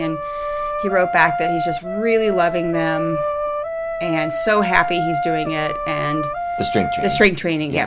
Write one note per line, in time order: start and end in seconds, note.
0.00 0.88 D5
0.88 1.79 F5
1.82 2.73 E5
2.73 3.63 D5
3.63 4.54 E5
4.54 5.45 F5
5.45 6.33 D5
6.33 7.24 F5